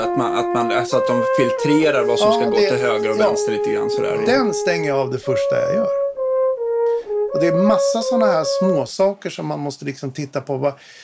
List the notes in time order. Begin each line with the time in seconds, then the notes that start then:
0.00 F4
0.90 C5
1.57 A#4
1.82 G#4
5.23 C#5
6.15 C5
6.57 A#4
7.06 G#4
7.28 C#5
7.97 C5
8.39 C#5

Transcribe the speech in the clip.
Att, man, att, man, alltså att de filtrerar vad som Ja, ska gå det- till höger och ja. vänster lite grann sådär? Den stänger jag av det första jag gör. Och det är massa sådana här små saker som man måste liksom titta på.